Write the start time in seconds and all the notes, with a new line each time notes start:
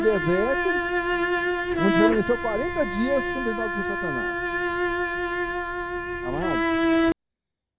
0.00 F4
1.76 E4
2.14 F4
6.42 E4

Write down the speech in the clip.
deserto, onde permaneceu 40 dias sendo tentado por Satanás. Amados,